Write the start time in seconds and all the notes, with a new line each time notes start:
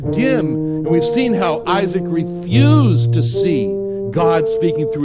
0.03 D#3
0.84 A#3
1.66 F3
2.50 A#2
3.32 G3
4.17 A3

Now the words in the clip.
dim, and we've seen how Isaac refused to see God speaking through